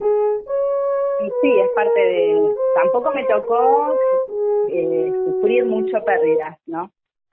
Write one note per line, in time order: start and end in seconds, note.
0.00 0.43 G#4
0.46 1.30 C#5
1.30 1.71 B4
1.71 2.13 A#4
2.13 2.55 G#4
2.55 2.98 C5
3.00 3.21 C#5
3.21 3.43 C5
3.43 3.84 A#4
3.84 4.27 C5
4.28 4.71 G#4
4.72 6.00 F#4
6.02 6.43 A#4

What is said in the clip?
sí es parte de tampoco me tocó eh, sufrir mucho pérdidas no